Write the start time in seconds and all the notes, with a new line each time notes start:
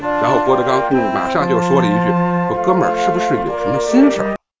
0.00 D4 F4 D5 A5
0.46 A#3 G5
0.92 C4 E4 C5
1.38 F3 F4 A5
2.54 A3 F5
3.47 A#3 A#4 D5
3.88 A3 G4
4.15 G3 D#5